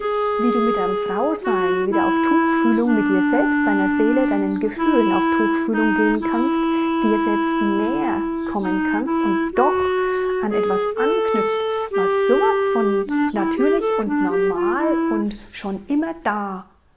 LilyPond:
\new Staff \with { instrumentName = "clarinet" } { \time 4/4 \tempo 4 = 126 gis'2. fis'4 | e'2 d'2~ | d'2 e'2 | dis'4 e'2.~ |
e'2 dis'4 e'4 | fis'2 gis'4 a'4~ | a'4 g'2~ g'8 d'8 | e'8 g'8 a'8 d'8 g'8 f'8 e'4 | }